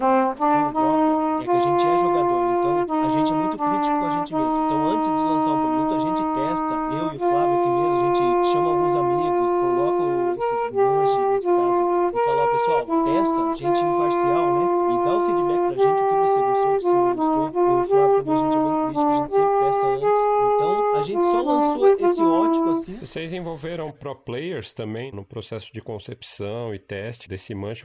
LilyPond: \new Staff \with { instrumentName = "saxophone" } { \time 4/4 \tempo 4 = 84 c'8 d'8 dis'4 f'2 | dis'4 d'4 dis'2~ | dis'2 f'2~ | f'2~ f'8 ais'8 g'4 |
f'4 ais'4 e'4 f'4~ | f'2 g'4. f'8 | dis'8 f'8 g'8 dis'4 d'8 g'4 | gis'4. f'8 d'8 g'16 f'16 e'4 | }